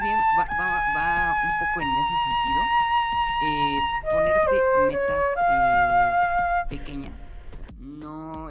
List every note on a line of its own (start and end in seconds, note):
0.00 0.44 A5
0.48 1.79 G#5
1.79 4.01 A#5
4.03 4.46 D#5
4.46 4.91 C5
4.91 5.35 C#5
5.35 6.68 F5